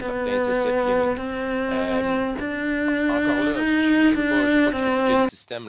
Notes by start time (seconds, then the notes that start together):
0.00 B3
1.17 C4
2.39 D4
3.55 D#4
4.14 D4
4.72 C4